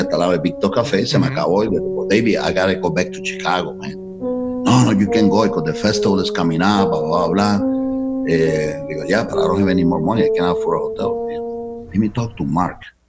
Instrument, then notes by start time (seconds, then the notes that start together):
tuba
0.00 C#4
0.83 C#3
1.67 F#3
4.20 B3
5.06 A#3
5.87 G#3
6.75 A#3
7.57 C4
8.44 C#4
9.31 G3
10.14 A3
10.99 A#3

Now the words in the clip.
está al lado de Victor Café, se me acabó y le digo, David, I gotta go back to Chicago, man. No, no, you can go because the festival is coming up, blah, blah, blah. Eh, digo, yeah, but I don't have any more money. I can't afford a hotel. Know, let me talk to Mark.